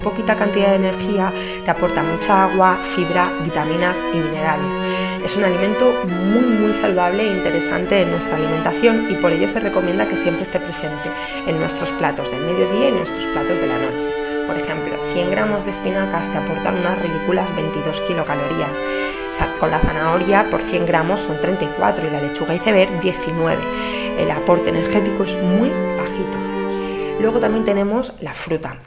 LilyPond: <<
  \new Staff \with { instrumentName = "violin" } { \time 4/4 \tempo 4 = 69 cis''4 dis''4 e''8 gis''8 fis''4 | dis''4 cis''4 d''4 e''4 | fis''4 e''4 fis''4 g''4 | fis''2 d''4 e''4 |
fis''2 g''2 | d''4 e''8 fis''8 g''2 | fis''2. e''8 d''8 | c''4 d''8 c''8 ais'4 a'4 | }
  \new Staff \with { instrumentName = "violin" } { \time 4/4 ais'2 b'4 cis''4 | b'4 ais'4 b'4 a'4~ | a'1~ | a'8 b'8 cis''4 b'4 a'4~ |
a'2 b'2~ | b'4 c''4 b'4 a'4~ | a'2 b'2 | a'2~ a'8 g'4 fis'8 | }
  \new Staff \with { instrumentName = "viola" } { \time 4/4 fis'2 e'8 dis'8 cis'4 | dis'8 e'8 fis'2 e'4 | d'4 cis'4 d'4 e'4 | d'4 cis'4 fis'4 e'4 |
d'1 | g'2. e'4 | d'2. b4 | e'4 d'2. | }
  \new Staff \with { instrumentName = "cello" } { \time 4/4 fis2 gis4 ais4 | b4 fis4 b4 cis'4 | d'4 a4 d'4 cis'4 | d'4 ais4 b4 cis'4 |
d'4 d4 g2~ | g4 c'8 d'8 e'8 b8 c'8 a8 | d'2 b4 gis4 | a8 g8 fis4 g4 d4 | }
>>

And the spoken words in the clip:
poquita cantidad de energía te aporta mucha agua, fibra, vitaminas y minerales. Es un alimento muy muy saludable e interesante en nuestra alimentación y por ello se recomienda que siempre esté presente en nuestros platos del mediodía y nuestros platos de la noche. Por ejemplo, 100 gramos de espinacas te aportan unas ridículas 22 kilocalorías. Con la zanahoria por 100 gramos son 34 y la lechuga iceberg 19. El aporte energético es muy bajito. Luego también tenemos la fruta,